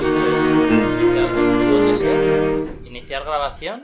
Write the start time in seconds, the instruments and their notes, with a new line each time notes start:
0.00 cello D#3, viola A#3, violin D#4 F#4
0.69 cello A#2, violin F4
1.00 viola F3
1.34 viola A#3, violin D4
1.66 viola G#3
1.97 cello D#3, viola G3, violin A#3 D#4